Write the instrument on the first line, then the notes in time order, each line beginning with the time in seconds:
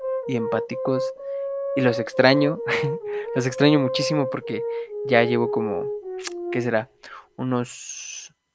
horn
0.00 C5
0.22 A#4
0.69 C5
1.16 C#5
2.11 C5
2.55 A#4
3.00 G#4
3.23 A#4
3.47 C5
4.41 A#4
4.87 G#4
6.02 F#4
6.25 F4